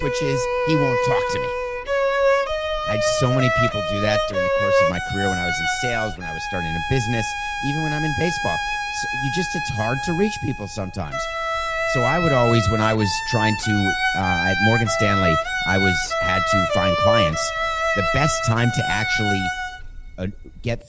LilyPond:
\new Staff \with { instrumentName = "violin" } { \time 4/4 \tempo 4 = 97 b'2. cis''4 | dis''4. e''8 dis''4 cis''4 | fis''2 gis''2~ | gis''1~ |
gis''2 e''2~ | e''4 a''4 fis''4 g''4 | e''4 fis''4 e''4 d''4 | e''2 fis''2 | }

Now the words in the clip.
which is he won't talk to me. I had so many people do that during the course of my career when I was in sales, when I was starting a business, even when I'm in baseball. So you just, it's hard to reach people sometimes. So I would always, when I was trying to, uh, at Morgan Stanley, I was, had to find clients the best time to actually uh, get